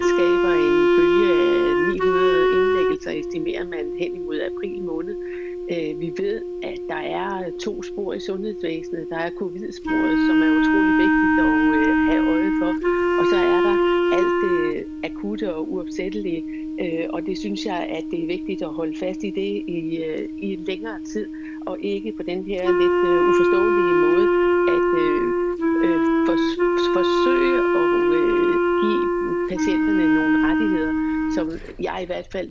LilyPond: \new Staff \with { instrumentName = "clarinet" } { \time 4/4 \tempo 4 = 61 f'2 fis'4 f'4~ | f'1~ | f'2 dis'2~ | dis'4 f'2 dis'4~ |
dis'1~ | dis'2. f'4~ | f'2 e'4 f'4~ | f'2 dis'2 | }